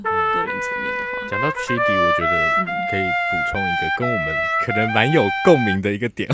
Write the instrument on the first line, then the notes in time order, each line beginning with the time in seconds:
trumpet
0.04 A4
0.46 B4
1.31 C5
1.55 B4
1.67 C5
1.77 D5
2.20 E5
2.66 F5
3.54 G5
4.01 E5
4.68 F5
4.88 G5